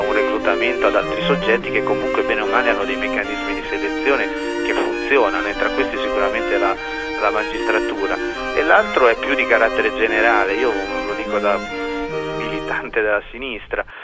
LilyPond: <<
  \new Staff \with { instrumentName = "violin" } { \time 4/4 \tempo 4 = 149 c''4 d''4 dis''4 d''4 | c''2 d''4 dis''4 | f''4 g''4.~ g''16 ais''4~ ais''16~ | ais''16 gis''8 g''2 dis''4 f''16~ |
f''8. g''4. gis''8 ais''4 g''16~ | g''4.~ g''16 f''4 dis''4~ dis''16~ | dis''4 f''4 g''2 | f''2 dis''2 | }
  \new Staff \with { instrumentName = "violin" } { \time 4/4 g'4 gis'8 g'4 c''4 b'8 | g'1 | ais'1~ | ais'4~ ais'16 c''8 d''4 c''4~ c''16~ |
c''16 ais'2.~ ais'8.~ | ais'8. dis''4 c''2~ c''16~ | c''4 ais'2 c''4~ | c''4 ais'2. | }
  \new Staff \with { instrumentName = "viola" } { \time 4/4 dis'4 f'4 dis'8 g'8 gis'8 g'16 f'16 | dis'2 d'4 c'4 | d'4 dis'2 f'4~ | f'8. dis'4 d'4 g'4 f'16~ |
f'8. dis'2 f'4 dis'16~ | dis'16 f'8 g'4 gis'4 g'4~ g'16~ | g'4 f'4 dis'2~ | dis'4 d'4 g'2 | }
  \new Staff \with { instrumentName = "cello" } { \time 4/4 c'4. b8 c'8 dis8 f8 g8 | c4 c'4 b4 c'4 | ais4 dis'4 d'2~ | d'8. dis'4 b4 c'4 d'16~ |
d'8. dis'2 d'4 dis'16~ | dis'16 d'8 c'8 ais8 gis8 ais8 c'4~ c'16~ | c'4 d'4 dis'8 d'8 c'8 ais8 | gis4 ais4 dis2 | }
>>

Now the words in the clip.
un reclutamento ad altri soggetti che comunque bene o male hanno dei meccanismi di selezione che funzionano e tra questi sicuramente la, la magistratura. E l'altro è più di carattere generale, io lo dico da militante della sinistra,